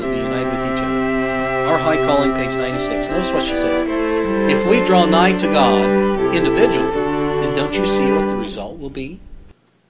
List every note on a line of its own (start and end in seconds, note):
0.00 3.08 C3
0.00 2.70 C4
0.00 3.85 G4
0.00 3.47 E5
2.71 3.09 D4
3.08 3.46 C4
3.08 4.63 E4
3.47 3.85 B3
3.47 3.85 D5
3.85 4.24 A3
3.85 5.40 A4
3.85 5.40 C5
4.25 4.62 G3
4.62 5.39 F#3
4.62 6.18 D4
5.40 6.14 G3
5.40 6.94 G4
5.40 6.17 B4
6.14 6.91 C3
6.14 6.92 E4
6.14 7.71 A4
6.92 7.71 D3
6.92 8.46 D4
6.92 7.71 F#4
7.71 8.51 G3
7.71 8.48 G4
7.71 8.49 B4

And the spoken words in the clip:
will be united with each other. Our High Calling, page 96. Notice what she says. If we draw nigh to God individually, then don't you see what the result will be?